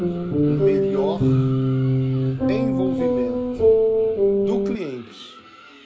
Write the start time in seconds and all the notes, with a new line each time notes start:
0.00 F3
0.31 D3
0.58 G3
1.19 C3
2.40 C4
2.98 B3
3.58 A3
4.16 G3